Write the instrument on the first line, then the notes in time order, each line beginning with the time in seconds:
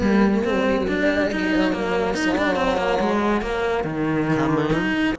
cello
0.00 G3
0.44 C4
0.87 D4
1.30 D#4
1.72 A#3
2.14 D#4
2.37 D4
2.55 C4
2.77 A#3
2.99 G#3
3.41 A#3
3.84 D#3
4.72 D#4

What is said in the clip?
دون الله أنصارا 他们